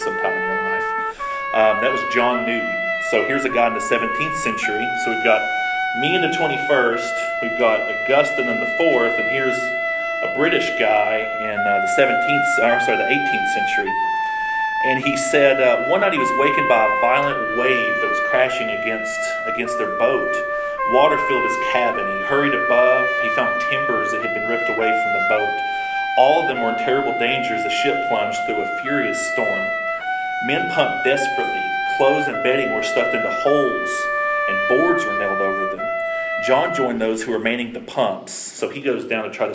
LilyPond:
\new Staff \with { instrumentName = "trumpet" } { \time 4/4 \tempo 4 = 52 a'4 cis''4 e''4 cis''4 | fis''2 e''2~ | e''2 f''4 g''4 | a''4 e''4 c''4 d''4 |
e''4 d''4 c''4 d''4~ | d''4 e''8 f''8 g''4 f''4~ | f''4 e''4 fis''4 g''4 | e''4 d''2 e''4 | }